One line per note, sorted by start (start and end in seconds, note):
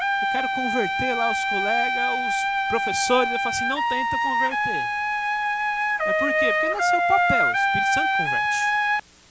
0.00 3.75 G5
3.75 4.50 A#5
4.51 5.99 G#5
5.99 6.74 D#5
6.78 7.53 F5
7.53 8.25 G5
8.25 9.00 G#5